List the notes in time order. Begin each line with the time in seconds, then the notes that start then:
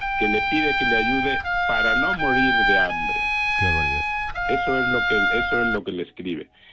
0.00 G5
1.44 F5
2.18 G5
2.88 G#5
4.34 F5